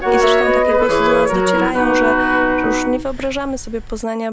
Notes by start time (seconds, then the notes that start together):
0.00 A#3 F#4 C#5 F#5
0.21 E5
0.42 B3 D#5
0.65 G#4 B4
0.78 A4
0.87 E3 G#4 C#5
1.28 F#3 F#4 A#4
1.51 E4
1.72 B2 D#4 F#4 B4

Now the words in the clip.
i zresztą takie głosy do nas docierają, że, że już nie wyobrażamy sobie Poznania